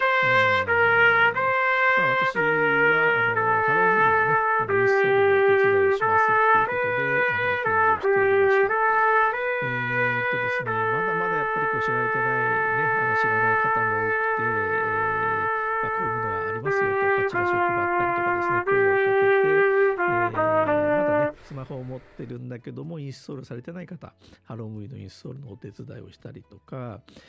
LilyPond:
\new Staff \with { instrumentName = "trumpet" } { \time 4/4 \tempo 4 = 90 c''4 ais'4 c''4. ais'8~ | ais'4 a'2 g'4~ | g'4 a'4 b'4. a'8 | g'4 a'4 b'2 |
a'1~ | a'1~ | a'4 g'4 f'2 | g'2 f'8 dis'8 d'4 | }